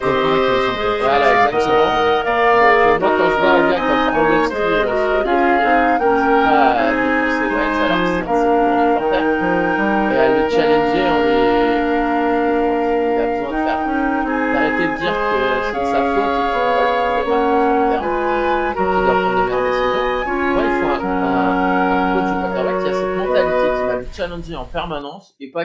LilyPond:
<<
  \new Staff \with { instrumentName = "flute" } { \time 4/4 \tempo 4 = 80 dis''4. f''8 fis''4 f''4 | dis''4 gis''4 dis''4 f''4 | g''4 gis''2 f''4 | g''2 f''2~ |
f''2 g''4 gis''4~ | gis''4 f''2 fis''4 | gis''4 ais''4 gis''2 | fis''2 cis''4 dis''4 | }
  \new Staff \with { instrumentName = "oboe" } { \time 4/4 c''4. d''8 dis''4 d''4 | ais'4 dis''8 cis''8 c''8 ais'8 gis'4 | ais'4 gis'4 c''4 ais'4~ | ais'1~ |
ais'2. gis'4 | c''4 cis''2. | b'4 ais'4 dis''4 cis''8 gis'8 | ais'2. b'4 | }
  \new Staff \with { instrumentName = "clarinet" } { \time 4/4 g'4 gis'4 ais'4. gis'8 | fis'8 f'8 dis'4 gis'8 fis'8 f'8 dis'8 | cis'4 dis'2 d'4 | dis'2 d'2~ |
d'2 dis'2 | gis'2. cis'4 | f'4 fis'2 f'4 | cis'2 fis'2 | }
  \new Staff \with { instrumentName = "bassoon" } { \time 4/4 c'4 gis4 dis4 ais4 | dis'8 cis'8 c'8 ais8 gis4 cis'8 c'8 | ais4 c'4 gis8 f8 ais4 | dis8 f8 g8 dis8 ais2~ |
ais2 dis'8 cis'8 c'4 | gis4 cis'4 b4 ais4 | gis4 fis4 b4 cis'4 | fis2. b4 | }
>>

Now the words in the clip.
copain que son coach. Voilà, C'est un peu ça le exactement. problème. Donc euh, moi, quand je vois un gars comme Orlovski euh, sur ESPN qui n'hésite pas à défoncer Wentz alors que c'est un de ses plus grands supporters et à le challenger en lui, disant qu'il a besoin de faire d'arrêter de dire que c'est de sa faute et qu'il doit le prouver maintenant sur le terrain, qu'il doit prendre de meilleures décisions. Moi, il faut un, coach de quarterback qui a cette mentalité, qui va le challenger en permanence et pas